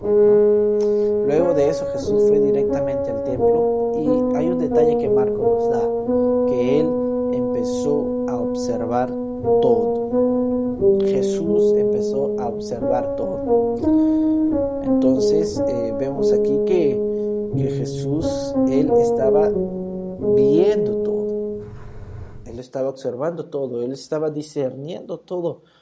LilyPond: \new Staff \with { instrumentName = "tuba" } { \time 4/4 \tempo 4 = 89 gis2 cis'4 gis4 | cis'4 ais4 b4 ais8 gis8 | ais4 b2.~ | b2 ais4 b4 |
g4 gis2 cis'4 | ais8 dis'4 cis'8 c'8 gis8 cis'4 | gis2 cis4 cis'8 c'8 | ais8 gis8 fis4 gis2 | }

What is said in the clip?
¿no? Luego de eso Jesús fue directamente al templo y hay un detalle que Marco nos da, que él empezó a observar todo. Jesús empezó a observar todo. Entonces eh, vemos aquí que, que Jesús, él estaba viendo todo. Él estaba observando todo, él estaba discerniendo todo